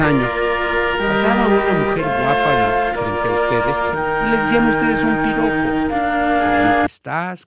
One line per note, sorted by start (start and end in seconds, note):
0.00 0.98 A#3
0.00 0.99 F4
0.00 1.95 A#4
0.00 0.97 D5
0.98 1.95 G3
0.98 1.97 G4
0.98 1.98 D#5
1.95 2.94 A3
1.95 3.93 F4
1.95 2.94 C5
2.01 2.96 F5
2.94 3.92 A#3
2.94 6.39 A#4
2.94 3.94 D5
3.92 5.89 D#3
3.92 5.90 D#4
3.92 5.89 G5
5.89 6.87 A#3
5.89 6.87 D4
5.89 6.87 F5
6.39 6.87 G#4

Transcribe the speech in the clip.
años pasaba una mujer guapa de frente a ustedes y le decían ustedes un piropo. Qué bonita estás,